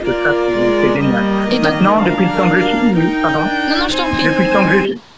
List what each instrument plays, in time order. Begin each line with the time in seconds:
0.00 cello A#3, viola F4, violin A#4 D5
0.54 cello G#3
0.99 cello G3, viola A#3, violin D#5
1.49 cello D#3
1.96 cello A#3, viola D4, violin F5
2.94 cello D#4, viola D#4, violin G5
3.42 cello D4
3.89 cello C4, violin C5 G#5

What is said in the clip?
tout ça, c'est- génial. Et donc, Maintenant, depuis le temps que je suis, oui, pardon. non, non, je t'en prie. Depuis le temps que je